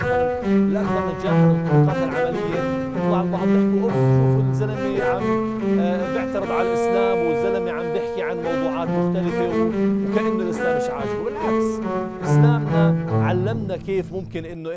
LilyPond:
\new Staff \with { instrumentName = "double bass" } { \time 4/4 \tempo 4 = 142 b4 g4 fis4 e4 | d8 c'8 b8 gis8 c'4 f4 | g4~ g16 c2 c'8 b16~ | b16 a4 g4 c'4 ais8.~ |
ais1 | c'4 f4 ais8 a8 g4 | a4 b4 gis4 a4 | fis4 d4 e4 a,4 | }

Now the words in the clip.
مثلا الأكثر نجاحا وتطبيقاتها العملية. بيطلع البعض بيحكوا أوف شوفوا الزلمة عم بيعترض على الإسلام والزلمة عم بيحكي عن موضوعات مختلفة وكأنه الإسلام مش عاجبه. بالعكس إسلامنا علمنا كيف ممكن إنه